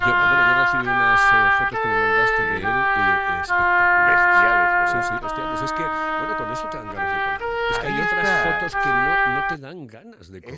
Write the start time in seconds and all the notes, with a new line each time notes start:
0.00 F4
0.85 G4
1.72 A4
2.62 G4
3.47 F4
5.21 D#4
6.96 G4
7.40 A#4
7.84 G#4
8.72 G4